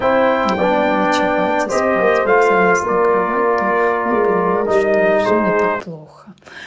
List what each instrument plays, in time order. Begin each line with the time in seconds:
0.00 tuba C4, trombone E4, horn C5, trumpet G5
0.57 tuba B3, trombone D4, horn D5
1.68 tuba C4, trombone G4, horn C5, trumpet D#5
1.99 tuba A#3
2.24 tuba A3, trombone F4, trumpet F5
2.83 tuba A#3, horn A#4, trumpet D5
4.11 tuba G#3
4.65 tuba G3, trombone D#4, trumpet D#5
5.22 tuba G#3, horn G#4, trumpet C5